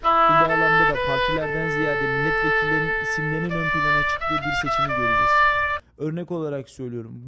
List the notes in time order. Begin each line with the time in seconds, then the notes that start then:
0.03 E4
0.48 A4
0.93 B4
1.41 A4
3.49 D5
4.20 E5
4.41 F5
4.65 E5
4.88 D5